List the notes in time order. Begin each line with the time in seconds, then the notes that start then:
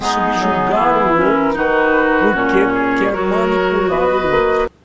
0.00 G#3 B3 D#4 G#4
0.40 F#3
0.74 E3 E4
1.16 C#4 A#4
1.53 D#3 D#4 F#4 B4
2.32 A#2 C#4 C#5
2.73 G#4
3.12 F#3 F#4 A#4
3.88 B3 B4 D#5
4.30 A#3